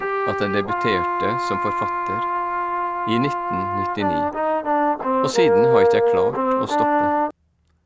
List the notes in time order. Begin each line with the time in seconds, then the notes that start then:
0.00 G4
0.68 F4
3.99 D4
4.33 D#4
4.64 D4
5.03 C4
5.33 A#3
6.35 C4
6.69 D4